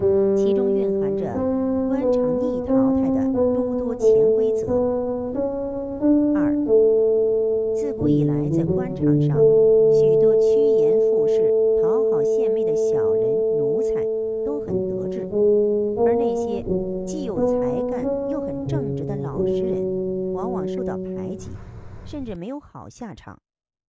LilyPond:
\new Staff \with { instrumentName = "tuba" } { \time 4/4 \tempo 4 = 90 g2 c'4 b4 | c'4 b4 a4 b4 | cis'4 d'4 a2 | d8. e16 fis8 d8 a2~ |
a1~ | a2 fis4 gis4 | ais4 fis4 b4 cis'4 | cis4 fis2. | }